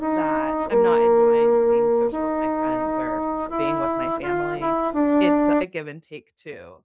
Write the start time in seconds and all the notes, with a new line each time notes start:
0.00 D#4
0.70 A#3
2.10 D#4
3.49 E4
4.22 F4
4.60 E4
4.93 D4